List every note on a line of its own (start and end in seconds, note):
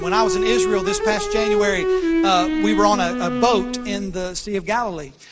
0.00 0.86 F#4
0.86 1.00 G#4
1.00 1.14 A4
1.16 1.74 G#4
1.76 2.02 F#4
2.02 2.31 E4
2.32 2.90 D#4
2.90 4.07 B3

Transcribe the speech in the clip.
When I was in Israel this past January, uh, we were on a, a boat in the Sea of Galilee